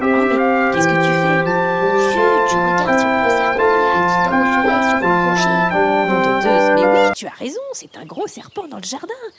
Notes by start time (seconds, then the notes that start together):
0.00 C4 G4 C5 E5
0.37 F5
0.73 E3 G5
1.45 F3 A5
1.81 G3
2.15 A3 F4
2.49 F3
2.84 C4 E4 G5
3.22 A#3
3.57 A3 F4 A5
3.93 F3
4.31 C4 G5
4.66 E4
5.02 F3 F4 A5
5.36 E4
5.70 G3 D4 G5
6.07 C4
6.43 D4 B4
6.81 F5